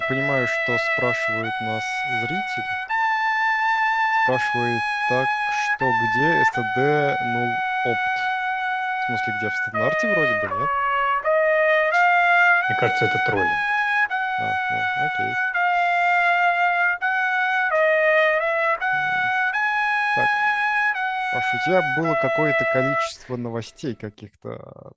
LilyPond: \new Staff \with { instrumentName = "trumpet" } { \time 4/4 \tempo 4 = 83 e''2 fis''2 | a''2 gis''2 | a''4 fis''2.~ | fis''4. dis''4 cis''4 dis''8~ |
dis''8 f''4 fis''4 gis''4 fis''8~ | fis''4. f''2 fis''8~ | fis''8 dis''4 e''8 fis''4 gis''4~ | gis''4 fis''4. e''4. | }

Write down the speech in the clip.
понимаю, что спрашивают нас зрители. Спрашивает так, что где std null opt? В смысле, где? В стандарте вроде бы, нет? Мне кажется, это троллинг. А, ну, окей. Так, Паш, у тебя было какое-то количество новостей каких-то